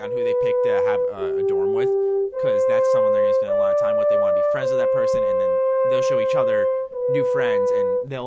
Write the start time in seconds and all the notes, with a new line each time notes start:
0.00 B4
1.17 G4
2.32 C5
3.47 D5
4.60 C5
6.92 B4